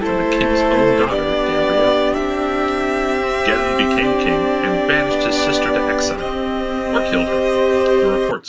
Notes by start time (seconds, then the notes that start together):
0.00 A3 E4 A4 C5
1.08 B3 D4 G4 D5
2.13 C4 E5
3.20 C4
4.01 D4 D5
5.08 B3
6.18 C4 D#5
7.26 G4 C5